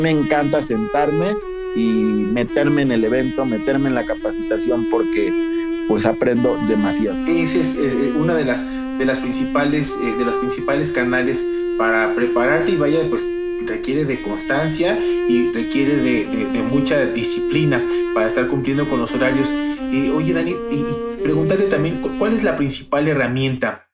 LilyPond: \new Staff \with { instrumentName = "viola" } { \time 4/4 \tempo 4 = 85 dis'4 gis'4 fis'4. e'8 | dis'2 e'2~ | e'4 d'4 c'4 b4 | c'2 g'4 f'4~ |
f'1 | dis'4 f'4 dis'4 c'4 | f'2~ f'8 dis'8 d'4 | c'4 ais4 g4 c'4 | }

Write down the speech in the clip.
me encanta sentarme y meterme en el evento, meterme en la capacitación porque pues aprendo demasiado. Esa es eh, eh, una de las, de las principales, eh, de los principales canales para prepararte y vaya, pues requiere de constancia y requiere de, de, mucha disciplina para estar cumpliendo con los horarios. Y oye, Dani, y, pregúntate también, ¿cuál es la principal herramienta